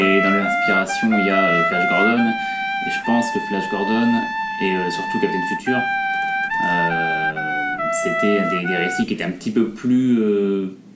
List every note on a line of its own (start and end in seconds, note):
0.00 0.41 E5
0.41 0.84 F5
0.87 1.09 G5
1.10 1.30 F5
1.30 1.71 E5
1.71 2.14 F5
2.16 3.02 G5
3.03 5.62 A5
5.65 6.49 G5
6.49 6.89 A5
6.89 7.33 G5
7.35 7.77 F#5
7.77 8.63 E5
8.63 9.06 F#5